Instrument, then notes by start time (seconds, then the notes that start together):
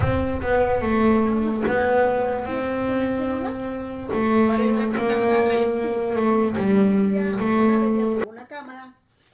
double bass
0.00 C4
0.41 B3
0.81 A3
1.67 B3
2.45 C4
4.13 A3
4.96 A#3
6.15 A3
6.57 G3
7.39 A3